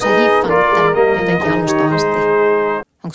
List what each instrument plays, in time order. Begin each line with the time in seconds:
0.00 tuba B3, trombone D#4, horn G#4, trumpet D#5
0.43 tuba A#3, trombone F4, horn A#4, trumpet D5
0.70 tuba G#3
0.93 tuba G3, trombone A#3, trumpet D#5
1.18 tuba F3
1.41 tuba D#3, trombone D#4, horn G#4
1.65 horn G4, trumpet C#5
1.86 tuba G#3, horn G#4, trumpet C5